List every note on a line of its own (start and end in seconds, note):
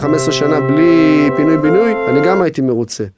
0.00 0.81 C3
0.00 2.45 C4
0.00 1.61 G4
0.00 1.63 E5
0.84 1.22 C4
1.22 1.63 B3
1.61 2.45 A3
1.61 2.42 A4
1.61 2.44 F5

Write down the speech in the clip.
10-15 שנה בלי פינוי-בינוי, אני גם הייתי מרוצה.